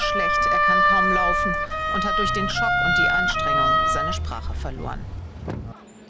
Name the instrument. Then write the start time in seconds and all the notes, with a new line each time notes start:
oboe
0.00 D5
1.69 D#5
2.54 F5
3.33 D#5